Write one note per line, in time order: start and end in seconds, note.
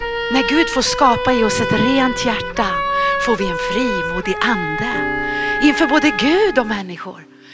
0.00 0.83 A#4
0.85 2.54 B4
2.54 3.38 C#5
3.38 4.23 B4
4.23 6.76 G#4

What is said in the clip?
När Gud får skapa i oss ett rent hjärta får vi en frimodig ande inför både Gud och människor.